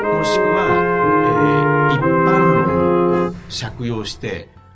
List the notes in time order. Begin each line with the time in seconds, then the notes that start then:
0.00 G#3 D#4 G#4 C5
0.32 F#3
0.65 F3 F4
1.02 D#3
1.33 D3 A#4
2.00 E3 C4 G4 C5
2.64 F3 F4 G#4